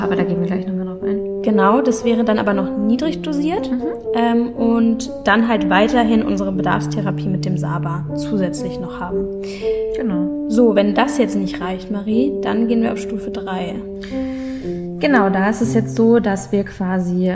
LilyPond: \new Staff \with { instrumentName = "tuba" } { \time 4/4 \tempo 4 = 119 g4 fis4 g4 a4 | b4 c'4 f4 c'8 ais8 | a8 ais8 c'4 cis'4 d'4~ | d'4 d2. |
d'4 b4 g4 a4 | d'2. fis4 | g1 | c'4 f4 g4 c4 | }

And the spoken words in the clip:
aber da gehen wir gleich nochmal drauf ein. Genau, das wäre dann aber noch niedrig dosiert mhm. ähm, und dann halt weiterhin unsere Bedarfstherapie mit dem SABA zusätzlich noch haben. Genau. So, wenn das jetzt nicht reicht, Marie, dann gehen wir auf Stufe drei. Genau, da ist es jetzt so, dass wir quasi